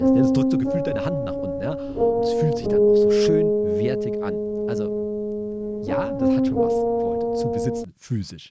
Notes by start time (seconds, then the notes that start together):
0.00 C4
0.64 C#4
1.97 A#3
2.64 G#3
5.87 C#4
6.19 C4
6.55 A#3